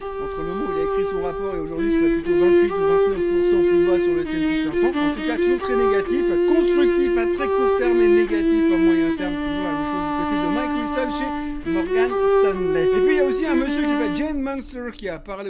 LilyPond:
\new Staff \with { instrumentName = "viola" } { \time 4/4 \tempo 4 = 134 g'1 | e'4 f'4 g'4 f'4~ | f'4. dis'4 f'8 d'8 dis'8 | f'8 g'4 f'2~ f'8~ |
f'8 g'4 f'4 e'4.~ | e'8 d'2.~ d'8~ | d'2 e'8 fis'8 g'4 | fis'2 e'8 d'4. | }